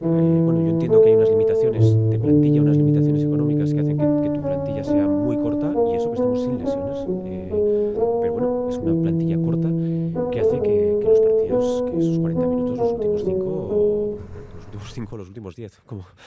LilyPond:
\new Staff \with { instrumentName = "tuba" } { \time 4/4 \tempo 4 = 136 e2 a2 | a,4 d2.~ | d4 d'4 cis'4 d'4~ | d'4 ais4 b4 cis'4 |
fis4 gis4 ais4 b4 | e2. b8 a16 b16 | gis4 a4 b4 e4 | b4 ais8 gis8 fis4 gis4 | }